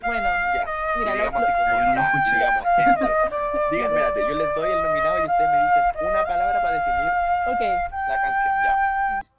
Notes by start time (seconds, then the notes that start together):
0.02 F5
0.65 D#5
1.31 F5
1.95 G5
2.63 F5
2.96 D#5
3.30 D5
4.60 D#5
5.27 F5
5.94 D#5
6.25 F5
7.90 G5